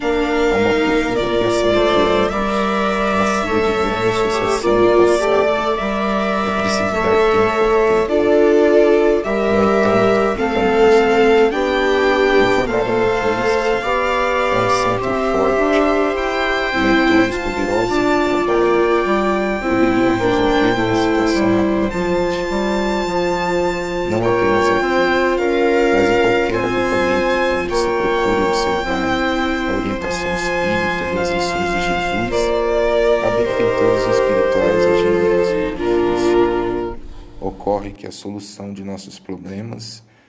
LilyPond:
<<
  \new Staff \with { instrumentName = "violin" } { \time 4/4 \tempo 4 = 52 f''4 d''4 e''2 | d''4 e''2 d''4 | e''4 f''4 g''4 f''4~ | f''4 e''4 g''4 a''4 |
g''2. a''4~ | a''4 g''4 f''4 gis''4 | g''2 gis''4 f''4 | d''4 c''2 ais'4 | }
  \new Staff \with { instrumentName = "viola" } { \time 4/4 ais'4. c''8 d''4 cis''4 | d''2 cis''4 a'4 | ais'4 a'4 g'4 c''4 | d''4 c''2~ c''8 d''8~ |
d''4 c''2.~ | c''4 cis''8 c''8 ais'4 c''4 | cis''4 c''2.~ | c''8 ais'4. a'4 f'4 | }
  \new Staff \with { instrumentName = "viola" } { \time 4/4 d'8 dis'8 f'4 ais'4 a'8. g'16 | f'8 g'16 a'16 ais'4 a'4 f'4 | g'4 c'4 d'4 a'4 | g'2~ g'8 e'8 f'4~ |
f'4 e'8 d'8 e'4 f'4~ | f'1~ | f'4 e'4 f'2~ | f'4 g'4 f'8. dis'16 d'4 | }
  \new Staff \with { instrumentName = "bassoon" } { \time 4/4 ais4. a8 g4 a4 | ais8 a8 g4 a4 d'4 | g4 a4 b4 a4 | b4 c'8 d'8 e'8 c'8 f'8 d'8 |
ais8 g8 c'8 ais8 a8 g8 f8 g8 | f4 ais8 c'8 cis'4 c'4 | ais4 c'4 f2 | ais4 dis4 f4 ais,4 | }
>>